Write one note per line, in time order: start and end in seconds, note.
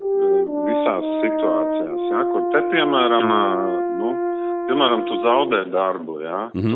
0.00 0.46 G4
0.46 0.93 D4
0.93 1.87 D#4
1.87 5.62 F4